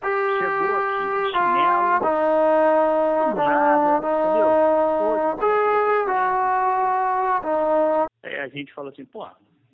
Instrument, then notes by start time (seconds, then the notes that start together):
trombone
0.02 G4
1.33 F4
2.03 D#4
3.36 D4
4.01 D#4
5.41 G#4
6.07 F#4
7.42 D#4